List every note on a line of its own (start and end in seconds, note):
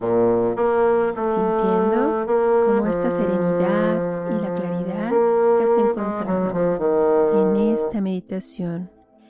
0.01 0.56 A#2
0.56 1.12 A#3
1.16 2.26 A3
2.26 2.83 A#3
2.83 5.09 F3
5.09 5.94 A#3
5.97 6.25 G#3
6.26 6.52 F#3
6.52 6.78 F3
6.78 7.91 D#3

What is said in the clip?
sintiendo cómo esta serenidad y la claridad que has encontrado en esta meditación